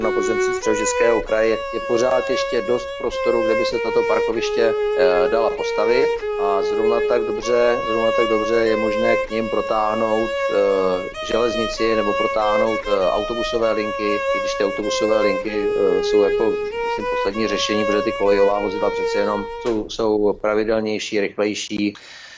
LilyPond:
\new Staff \with { instrumentName = "violin" } { \time 4/4 \tempo 4 = 97 fis'4 b'4 cis''2~ | cis''4 c''4 ais'4 gis'4~ | gis'4 ais'4 gis'2 | cis''2 c''4 cis''4~ |
cis''2 dis''4 cis''4 | c''8 cis''16 c''16 dis''4 cis''2 | c''4 gis'2 ais'8 b'8 | cis''4. b'8 ais'2 | }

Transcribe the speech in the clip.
na pozemcích středočeského kraje, je pořád ještě dost prostoru, kde by se tato parkoviště uh, dala postavit a zrovna tak dobře, zrovna tak dobře je možné k ním protáhnout uh, železnici nebo protáhnout uh, autobusové linky, i když ty autobusové linky uh, jsou jako, myslím, poslední řešení, protože ty kolejová vozidla přece jenom jsou, jsou pravidelnější, rychlejší.